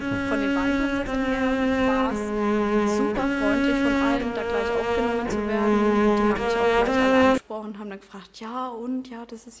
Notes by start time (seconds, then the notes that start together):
0.00 C#4
1.06 C4
2.10 G#3
3.18 C#4
4.20 A#3
5.31 G#3
6.36 A#3
6.86 C4